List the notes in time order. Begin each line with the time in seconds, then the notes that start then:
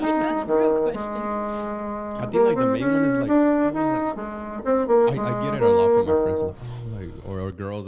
0.00 D#4
0.46 D#3
0.93 G#3
2.32 A#3
2.54 C4
2.79 C#4
3.26 D4
3.73 D#4
4.15 G#3
4.64 C4
4.87 A#3
5.15 G#3
5.58 A#3
6.04 D#3